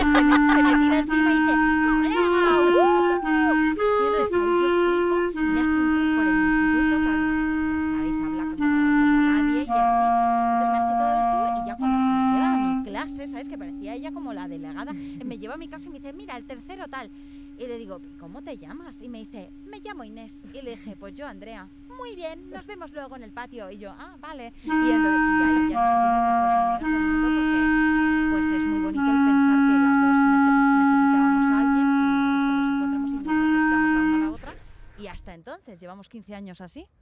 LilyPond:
\new Staff \with { instrumentName = "clarinet" } { \time 4/4 \tempo 4 = 56 d'4 dis'4 f'4 dis'8 gis'8 | f'4 dis'2. | d'4 ais2 c'4 | cis'1~ |
cis'1~ | cis'2. dis'4 | ais4 dis'2 cis'4~ | cis'2. dis'4 | }